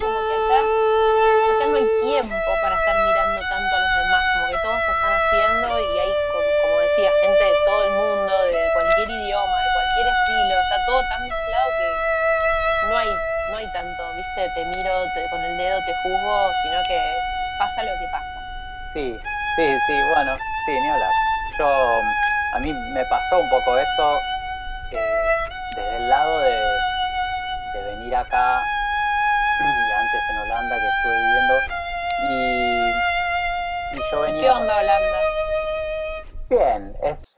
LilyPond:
\new Staff \with { instrumentName = "violin" } { \time 4/4 \tempo 4 = 53 a'2 e''4 fis''4 | e''4 d''2~ d''8 e''8 | fis''2 e''2 | fis''1~ |
fis''4 gis''4 a''4 gis''4 | fis''2 e''8 fis''4.~ | fis''4 gis''2 g''4 | f''2 dis''2 | }